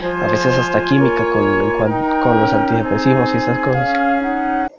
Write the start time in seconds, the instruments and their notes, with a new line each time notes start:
0.00 bassoon F3, clarinet F4, oboe C5, flute G#5
0.95 bassoon A#3, oboe C#5
1.85 bassoon D#4, clarinet D#4, oboe A#4, flute G5
2.34 bassoon C#4
2.81 bassoon C4, oboe G#4, flute G#5
3.73 bassoon C#4, clarinet C#4, flute F5
4.20 clarinet D#4, flute F#5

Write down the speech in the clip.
a veces hasta química con, con los antidepresivos y esas cosas.